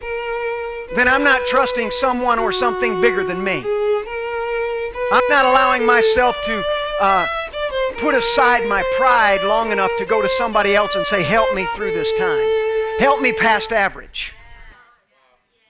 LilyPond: \new Staff \with { instrumentName = "violin" } { \time 4/4 \tempo 4 = 140 ais'2 b'2~ | b'4. fis'2~ fis'8~ | fis'8 gis'4 ais'2 b'8~ | b'8 cis''4 a'4 d''4.~ |
d''8 e''4 d''8 c''8 ais'4.~ | ais'8 c''4 d''4 ais'4 c''8~ | c''8 d''2 c''8 ais'8 a'8~ | a'1 | }